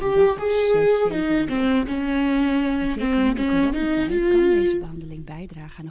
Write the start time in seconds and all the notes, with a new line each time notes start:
0.00 G4
0.38 G#4
1.10 D#4
1.48 C4
1.87 C#4
2.99 C4
3.36 C#4
3.72 D#4
4.09 F4